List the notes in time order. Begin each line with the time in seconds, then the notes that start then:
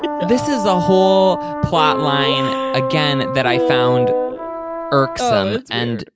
0.00 D4
1.73 C4
3.49 B3
4.34 E4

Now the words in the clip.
Yeah. this is a whole plot mm-hmm. line again that I found oh, irksome Oh, and weird.